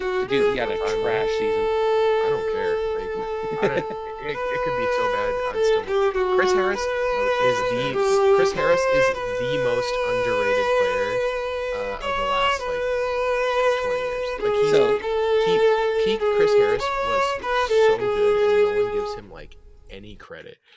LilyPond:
\new Staff \with { instrumentName = "violin" } { \time 4/4 \tempo 4 = 100 fis'8 gis'8 a'2.~ | a'2.~ a'16 b'8.~ | b'4~ b'16 a'8 g'8 fis'4 b'8.~ | b'4~ b'16 g'4 c''4 b'8.~ |
b'1 | cis''4 b'2. | gis'4 a'2 gis'4 | cis''4 b'8 a'8 gis'2 | }